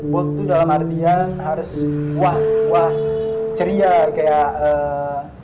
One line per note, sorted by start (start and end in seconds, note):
0.00 0.57 D3
0.57 1.14 E3
1.14 1.72 F#3
1.73 2.30 D3
2.30 4.61 A3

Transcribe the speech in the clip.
Bold itu dalam artian harus wah wah ceria kayak eh,